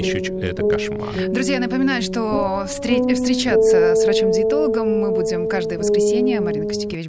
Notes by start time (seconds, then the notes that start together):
0.00 F#3
0.57 G#3
1.13 F#3
2.31 C#4
2.87 B3
3.48 A3
5.77 G#3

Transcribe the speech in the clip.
еще... Это кошмар. Друзья, я напоминаю, что встречаться с врачом-диетологом мы будем каждое воскресенье. Марина Костюкевич